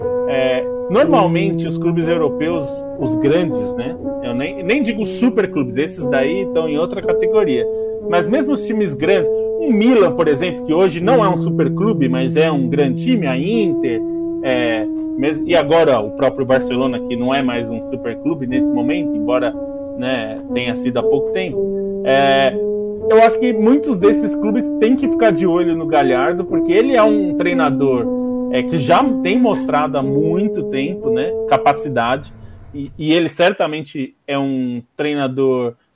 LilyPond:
\new Staff \with { instrumentName = "tuba" } { \time 4/4 \tempo 4 = 60 b4 e4 b8 cis'8 dis'8 b8 | cis'4 fis4 b4 a4 | gis4 a4 b4 e4~ | e4. e'4 dis'4 cis'8~ |
cis'8 b4 cis'4 d'4 cis'8~ | cis'8 b8 a8 g4 gis8 a4 | d'4 e'4 f'8 e'8 d'8 c'8 | b4 c'4 gis4 a4 | }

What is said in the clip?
É, normalmente, os clubes europeus, os grandes, né? Eu nem, nem digo super clubes, esses daí estão em outra categoria. Mas mesmo os times grandes, o Milan, por exemplo, que hoje não é um super clube, mas é um grande time, a Inter, é, mesmo, e agora o próprio Barcelona, que não é mais um super clube nesse momento, embora né, tenha sido há pouco tempo. É, eu acho que muitos desses clubes têm que ficar de olho no Galhardo, porque ele é um treinador é, que já tem mostrado há muito tempo né, capacidade e, e, ele certamente é um treinador